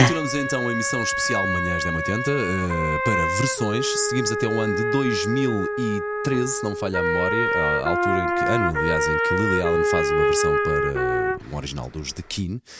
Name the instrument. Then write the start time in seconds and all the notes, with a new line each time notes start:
trumpet
0.00 C#5
2.69 C5
3.57 G#4
6.93 A#4
7.84 F4
8.75 A#4
9.63 G#4
10.95 F#4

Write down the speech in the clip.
Continuamos então a emissão especial Manhãs da M80 eh, para versões. Seguimos até o ano de 2013, se não me falha a memória, a altura em que, ano, aliás, em que Lily Allen faz uma versão para o original dos The Keen,